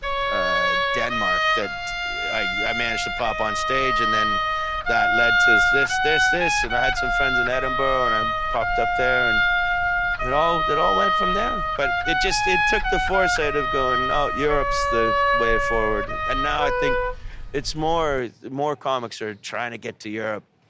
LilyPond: \new Staff \with { instrumentName = "oboe" } { \time 4/4 \tempo 4 = 112 cis''2 dis''4 f''4~ | f''2 dis''2~ | dis''4 f''2 fis''4 | gis''8 fis''8 f''4 dis''2 |
f''2. dis''4~ | dis''2 f''8 fis''8 gis''4 | fis''8 f''8 dis''2 cis''4~ | cis''2 dis''4 b'4 | }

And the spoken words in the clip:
uh, Denmark that I, I managed to pop on stage, and then that led to this, this, this, and I had some friends in Edinburgh, and I popped up there, and it all it all went from there. But it just it took the foresight of going, oh, Europe's the way forward, and now I think it's more more comics are trying to get to Europe